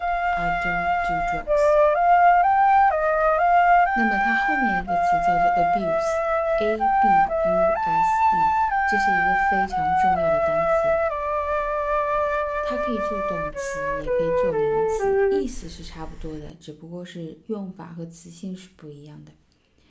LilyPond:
\new Staff \with { instrumentName = "flute" } { \time 4/4 \tempo 4 = 124 f''2. d''4 | f''4 g''4 dis''4 f''4 | g''2 f''2 | e''2 g''4 e''4 |
a''2 g''2 | fis''4 e''2 d''4~ | d''1 | cis''4 b'4 a'4 g'4 | }